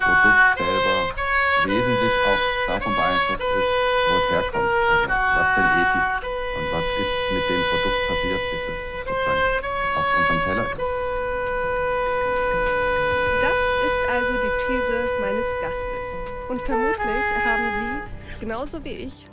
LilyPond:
\new Staff \with { instrumentName = "oboe" } { \time 4/4 \tempo 4 = 106 fis'4 c''4 cis''4 b'4~ | b'4 cis''4 b'2 | ais'4 fis'2 b'4~ | b'1 |
c''4 cis''2 b'4~ | b'1~ | b'1~ | b'4. a'8 gis'2 | }